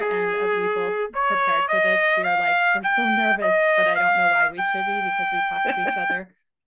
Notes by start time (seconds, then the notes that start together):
0.00 G#4
1.14 C#5
1.67 D#5
2.23 F5
2.83 G5
3.41 D#5
3.95 F5
4.57 G5